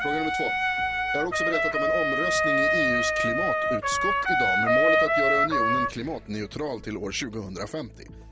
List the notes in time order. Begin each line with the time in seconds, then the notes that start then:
0.00 F#5
1.31 D#5
1.52 E5
1.73 D#5
3.82 C#5
4.25 F#5
4.66 D#5
5.07 E5
5.50 C#5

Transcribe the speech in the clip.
Fråga nummer två. Jag har också berättat om en omröstning i EUs klimatutskott idag med målet att göra unionen klimatneutral till år 2050.